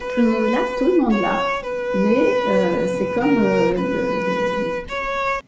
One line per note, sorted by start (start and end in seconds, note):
0.00 1.06 B4
1.10 1.62 C#5
1.62 3.20 B4
3.20 3.74 A#4
3.76 4.84 B4
4.88 5.41 C#5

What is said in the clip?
Tout le monde là Tout le monde là. Mais euh, c'est comme euh, le, le,